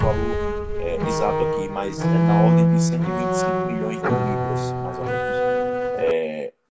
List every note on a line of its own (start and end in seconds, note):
0.00 1.01 G#3
1.01 2.02 D#3
2.02 3.03 E3
3.04 4.05 F#3
4.08 5.06 B2
5.06 6.08 B3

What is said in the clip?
valor é, exato aqui, mas é na ordem de 125 milhões de libras, mais ou menos, é,